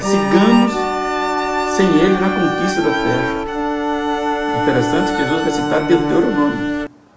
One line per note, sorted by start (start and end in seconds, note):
0.00 0.69 G3
0.00 0.68 G4
0.00 2.75 D5
0.00 0.67 A#5
0.67 2.76 D4
0.67 2.75 F#4
0.67 2.05 A5
2.07 3.45 G5
2.75 3.46 C#4
2.75 3.46 E4
2.75 6.87 A4
3.46 5.52 D4
3.46 6.87 D4
3.46 6.87 F#5
5.52 6.19 D3
6.19 6.87 D4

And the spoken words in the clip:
Sigamos sem Ele na conquista da terra. Interessante que Jesus vai citar Deuteronômio.